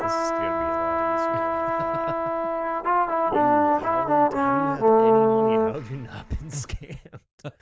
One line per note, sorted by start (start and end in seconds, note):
0.00 2.84 E4
2.84 3.08 F4
3.08 3.32 E4
3.34 3.82 D4
3.83 4.07 E4
4.07 4.31 D4
4.31 4.78 C#4
4.78 5.74 A3